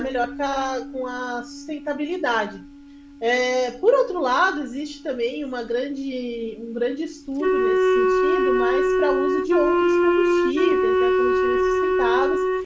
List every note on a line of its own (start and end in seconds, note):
0.00 7.37 C#4
7.40 9.48 F#4
9.48 10.53 F4
10.53 12.64 F#4